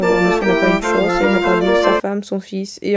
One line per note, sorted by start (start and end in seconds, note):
0.00 0.20 A#3
0.00 0.42 F4
0.00 0.41 D5
0.00 0.41 A5
0.23 0.43 A3
0.41 0.60 A#3
0.41 0.82 E4
0.41 0.81 G4
0.41 0.81 G5
0.60 0.80 G3
0.80 1.00 A3
0.80 2.00 F4
0.80 1.03 C5
0.80 1.60 F5
1.00 1.20 F3
1.07 1.21 A4
1.21 1.41 G3
1.21 1.41 A#4
1.42 1.62 A3
1.42 1.62 C5
1.60 1.82 A#3
1.60 2.00 D5
1.60 1.83 D5
1.82 2.00 A3
1.82 2.00 C5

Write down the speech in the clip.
Alors monsieur n'a pas eu de chance, il a perdu sa femme, son fils et